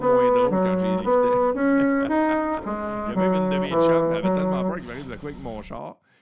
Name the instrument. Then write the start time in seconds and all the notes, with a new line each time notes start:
bassoon
0.00 B3
0.50 F#3
1.04 B3
1.54 C#4
2.08 D#4
2.65 G#3
3.14 F#3
3.69 E3
4.21 F#3